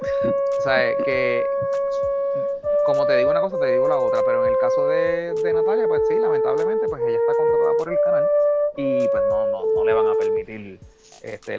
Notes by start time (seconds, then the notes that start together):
0.00 C#5
2.63 D5
3.50 C5
5.28 A4
6.98 A#4
7.87 D5
8.75 C#5
9.59 A4